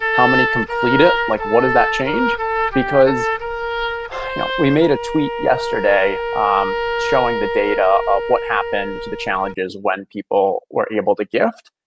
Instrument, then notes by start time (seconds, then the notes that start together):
oboe
0.00 A4
0.68 A#4
1.38 A4
2.05 A#4
2.37 A4
2.71 G4
3.05 A4
3.40 A#4
4.11 C5
4.80 A#4